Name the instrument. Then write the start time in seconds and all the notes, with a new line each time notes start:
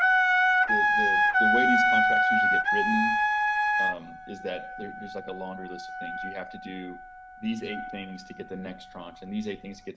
trumpet
0.00 F#5
0.67 G#5
1.33 F#5
2.64 G#5
3.96 F#5